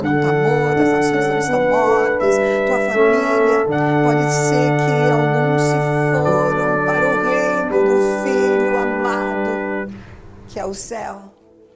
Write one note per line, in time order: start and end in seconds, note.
0.00 0.73 D3
0.00 2.94 D4
0.00 1.48 A4
0.00 2.19 F#5
0.76 1.11 D4
1.11 1.47 C#4
1.47 1.82 B3
1.47 2.95 B4
1.82 2.19 A3
2.19 2.93 G3
2.19 3.66 E5
2.93 3.66 A3
2.93 3.66 C#4
2.93 7.69 A4
3.66 6.22 D3
3.66 9.88 D4
3.66 6.24 F#5
6.24 7.69 F#3
6.24 7.70 D5
7.69 9.89 G3
7.69 9.89 G4
7.69 9.90 B4